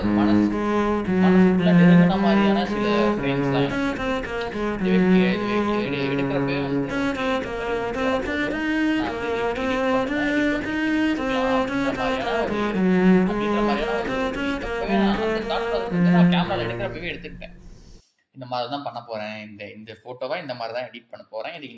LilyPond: \new Staff \with { instrumentName = "cello" } { \time 4/4 \tempo 4 = 113 gis,4 gis4 fis4 f4 | g4 gis4 cis4 cis'8 c'8 | ais8 gis8 fis4 gis4 cis4~ | cis4 cis'8 c'8 ais4 c'8 d'8 |
dis'4 ais4 c'4 d'4 | dis'4 c'4 cis'8 c'8 ais8 gis8 | fis4 gis4 ais8 c'8 cis'8 ais8 | g8 a8 ais4 f4 ais,4 | }